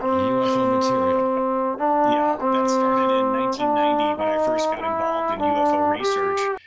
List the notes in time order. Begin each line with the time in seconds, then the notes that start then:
0.00 C4
1.78 D4
2.40 C4
3.58 D4
4.17 D#4
4.79 E4
5.38 D4
5.99 G4